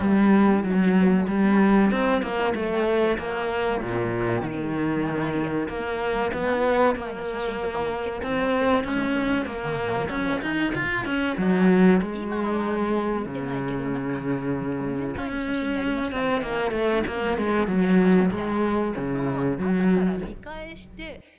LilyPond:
\new Staff \with { instrumentName = "cello" } { \time 4/4 \tempo 4 = 95 g4 fis4 g4 c'8 ais8 | a4 ais4 ais,4 dis4~ | dis4 ais4 b4 ais4~ | ais4 c'4 cis'4 ais4 |
cis'8 dis'8 f'8 cis'8 fis4 gis4~ | gis4 cis2. | cis'4. c'8 ais8 a8 ais8 gis8 | fis4 gis4 cis4 fis4 | }